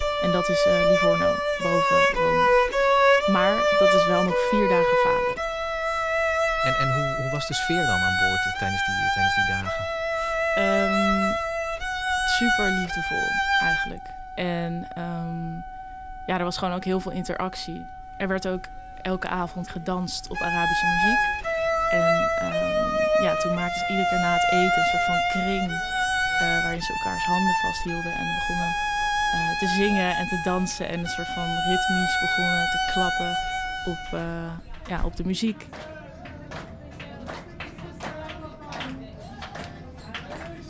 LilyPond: \new Staff \with { instrumentName = "violin" } { \time 4/4 \tempo 4 = 56 d''4. cis''8 b'8 cis''8 d''4 | b'4 e''2 fis''4 | g''4 e''2 fis''4 | g''4 fis''2.~ |
fis''2. gis''4 | e''4 dis''4 f''2 | fis''4 a''4 gis''2~ | gis''4 fis''2. | }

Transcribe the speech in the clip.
En dat is Livorno, boven Rome. Maar dat is wel nog vier dagen varen. En, en hoe, hoe was de sfeer dan aan boord tijdens die, tijdens die dagen? Ehm, super liefdevol eigenlijk. En ehm, ja, er was gewoon ook heel veel interactie. Er werd ook elke avond gedanst op Arabische muziek. En ehm, ja, toen maakten ze iedere keer na het eten een soort van kring. eh, waarin ze elkaars handen vasthielden en begonnen eh, te zingen en te dansen. En een soort van ritmisch begonnen te klappen op, eh, ja, op de muziek.